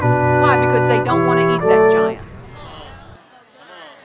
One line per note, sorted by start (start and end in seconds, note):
0.00 1.07 B2
0.00 1.06 D4
0.00 1.07 F#4
0.00 1.06 B4
1.06 1.61 E3
1.06 1.62 E4
1.06 1.60 G4
1.06 1.59 C#5
1.59 2.14 F#3
1.59 2.16 A3
1.59 2.13 A4
1.59 2.12 D5